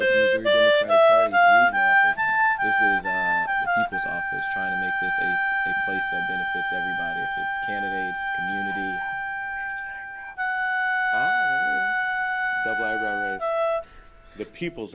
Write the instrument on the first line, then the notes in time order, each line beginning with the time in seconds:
clarinet
0.00 C5
0.44 D5
0.88 E5
1.31 F5
1.71 G5
2.15 A5
2.57 G5
3.03 A5
3.46 G5
3.65 F5
3.91 G5
10.37 F#5
13.39 E5